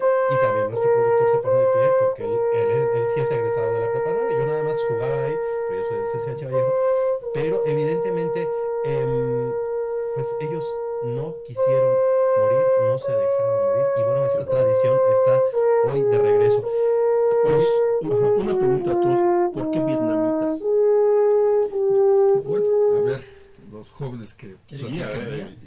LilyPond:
\new Staff \with { instrumentName = "horn" } { \time 4/4 \tempo 4 = 83 c''4 ais'4 c''4 ais'4~ | ais'1~ | ais'4 c''4 ais'2~ | ais'1 |
c''2 cis''2 | c''4. ais'8 gis'4 ais'4~ | ais'4 gis'8 fis'8 f'4 dis'4~ | dis'8 gis'4. g'4 gis'4 | }